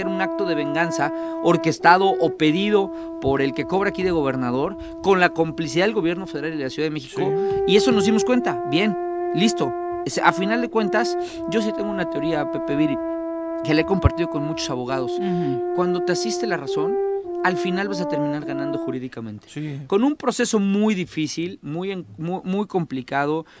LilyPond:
\new Staff \with { instrumentName = "horn" } { \time 4/4 \tempo 4 = 101 e'2. fis'4 | e'1~ | e'1 | g'2 f'2~ |
f'4 e'4 f'4 e'4~ | e'1~ | e'4 f'2. | g'4 f'4 d'4 e'4 | }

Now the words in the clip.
era un acto de venganza orquestado o pedido por el que cobra aquí de gobernador con la complicidad del gobierno federal y de la Ciudad de México. Y eso nos dimos cuenta. Bien, listo. A final de cuentas, yo sí tengo una teoría, Pepe Viri, que le he compartido con muchos abogados. Cuando te asiste la razón, al final vas a terminar ganando jurídicamente. Con un proceso muy difícil, muy, en- muy, muy complicado.